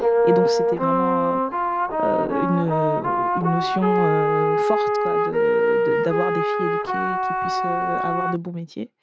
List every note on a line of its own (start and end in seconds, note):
0.00 0.76 A#3
0.77 1.51 C4
1.51 1.89 F4
1.90 2.28 D#4
2.28 2.66 C#4
2.69 3.03 D#4
3.03 3.41 F4
3.43 3.81 F#4
3.81 5.32 G#4
5.32 6.08 A#4
6.09 6.85 G#4
6.86 8.36 F#4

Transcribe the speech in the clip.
et donc, c'était vraiment euh, une, une notion forte quoi, de, de- d'avoir des filles éduquées qui puissent avoir de bons métiers.